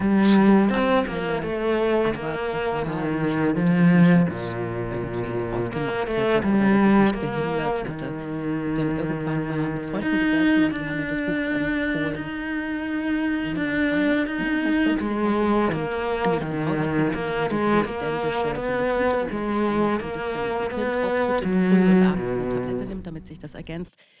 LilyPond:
\new Staff \with { instrumentName = "cello" } { \time 4/4 \tempo 4 = 84 g4 c'8 ais8 a4 ais4 | dis4 f4 ais,2 | ais8 a8 g4 ais4 dis4~ | dis2 dis'4 d'4~ |
d'4 dis'2 d'4 | dis'4 gis4 ais4 dis4 | ais8 gis8 ais4 b4 gis4 | ais4 b4 fis4 b,4 | }